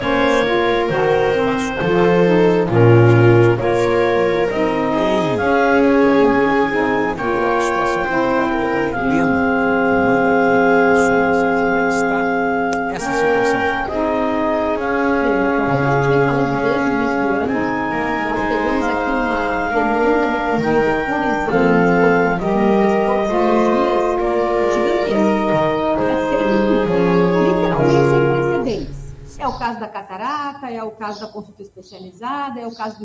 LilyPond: <<
  \new Staff \with { instrumentName = "clarinet" } { \time 4/4 \tempo 4 = 67 cis''4 c''2 ais'4 | cis''4 dis''4 f''8 cis''8 gis''4 | g''2 f''2~ | f''2~ f''8 g''4 dis''8~ |
dis''8 f''2. gis''8~ | gis''4 f''2 g''4 | f''4 dis''2 d''4 | dis''4 c''4 cis''4 ais'4 | }
  \new Staff \with { instrumentName = "viola" } { \time 4/4 c''8 ais'4. a'4 f'4 | ais'4. gis'2~ gis'8 | cis''4 c''8 ais'8 gis'2~ | gis'2~ gis'8 ais'4 gis'8~ |
gis'1 | ais'8 c''4. ais'2 | a'4 ais'4 c''4 ais'4~ | ais'4 gis'2. | }
  \new Staff \with { instrumentName = "saxophone" } { \time 4/4 cis'8 f'8 fis'8 c'8 f'8 dis'8 cis'4 | f'4 dis'4 cis'4. dis'8 | f'4 e'4 c'2~ | c'2~ c'8 cis'4 dis'8~ |
dis'8 cis'2. dis'8~ | dis'2 d'4 dis'8 d'8 | c'4 g'4 f'2 | dis'2 cis'8 dis'8 f'4 | }
  \new Staff \with { instrumentName = "double bass" } { \time 4/4 ais4 dis4 f4 ais,4 | ais4 c'4 cis'4. c'8 | ais4 c'4 f2~ | f2~ f8 ais4 c'8~ |
c'8 cis'4 cis4 cis'4 c'8 | ais8 gis4. ais4 dis4 | f4 g4 a4 ais8 gis8 | g8 dis8 gis8 g8 f4 cis4 | }
>>